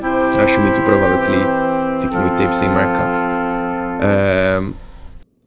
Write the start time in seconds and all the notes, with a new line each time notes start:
0.00 C3 E4 G4 C5
1.07 E3 C4
2.10 F3 F4 A4